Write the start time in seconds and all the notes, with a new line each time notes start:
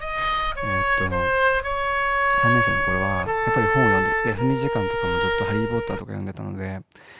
0.00 D#5
0.55 C#5
1.11 C5
1.63 C#5
3.26 A4
4.37 A#4